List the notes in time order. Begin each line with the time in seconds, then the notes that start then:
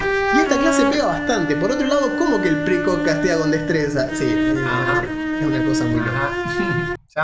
0.00 G4
0.46 C#4
0.95 D4
4.08 D#4
4.55 F4
5.06 D#4
6.00 F4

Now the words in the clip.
Y esta clase pega bastante. Por otro lado, ¿cómo que el precoc castea con destreza? Sí, es una cosa muy loca. Ya